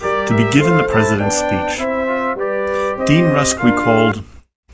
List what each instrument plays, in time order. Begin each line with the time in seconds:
0.00 tuba G3, trombone G4, horn A#4, trumpet D5
0.30 trumpet E5
0.56 tuba A3, trombone F4, horn C5, trumpet F5
0.88 trombone E4, trumpet A5
1.17 tuba B3, trombone D4, horn D5, trumpet G5
1.77 tuba C4, trombone E4, horn C5, trumpet E5
2.07 trombone F4
2.34 tuba G3, trombone G4, horn B4, trumpet D5
2.97 tuba C4, horn C5, trumpet D#5
3.58 tuba D4, trombone F4, horn A#4, trumpet F5
3.83 horn G#4